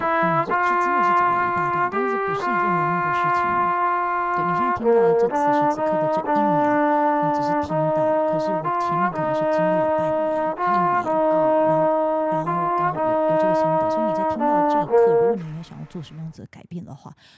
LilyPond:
\new Staff \with { instrumentName = "trombone" } { \time 4/4 \tempo 4 = 125 e'4 f'2. | g'4 f'2.~ | f'2 ais4 d'4 | dis'4 d'2. |
dis'2 f'4 dis'4~ | dis'2 f'4 dis'4~ | dis'2 f'4 dis'4~ | dis'2 d'4 ais4 | }